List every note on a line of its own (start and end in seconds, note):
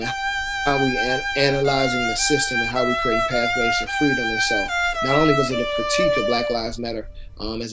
0.00 1.64 G5
1.64 2.17 F5
2.17 2.72 G5
2.75 3.30 E5
3.30 3.85 F5
3.86 4.68 G5
4.68 4.94 F5
4.94 5.49 E5
5.51 6.61 D5